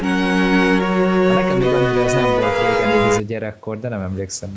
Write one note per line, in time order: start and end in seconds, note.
0.00 1.60 F#3
0.00 0.80 C#4
0.00 1.61 A#4
0.00 0.80 F#5
0.80 2.40 F#4
0.80 1.60 C#5
1.61 2.42 B3
1.61 3.20 B4
1.61 2.41 D#5
2.41 2.82 A#3
2.41 3.20 G#4
2.41 3.20 F5
2.83 3.20 G#3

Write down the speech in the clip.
Hát nekem még annyira ez nem volt régen így ez a gyerekkor, de nem emlékszem